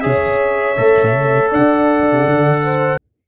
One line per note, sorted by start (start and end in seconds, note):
0.00 0.77 C#4
0.00 0.76 G#4
0.00 1.50 C#5
0.00 1.48 E5
0.76 1.51 A3
0.76 2.98 A4
1.50 2.25 D4
1.50 2.61 D5
1.50 2.98 F#5
2.25 2.98 D3
2.63 2.98 C5